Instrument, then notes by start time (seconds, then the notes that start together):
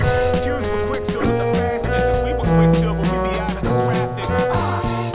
double bass
0.01 B3
0.60 G#3
1.24 A#3
1.86 B3
2.44 E3
3.05 F#3
3.67 B2
4.29 B3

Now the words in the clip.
Q's for Quicksilver, the we Quicksilver, we'd be out of this traffic. Uh.